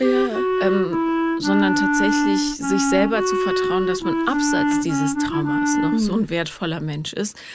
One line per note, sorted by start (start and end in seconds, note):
0.00 0.29 G4
0.31 0.88 F#4
0.88 1.40 E4
1.40 2.55 D4
2.59 3.12 C#4
3.12 3.98 F#4
4.00 4.28 E4
4.28 4.85 D4
4.85 5.14 C#4
5.14 5.28 D4
5.29 5.43 E4
5.43 6.00 D4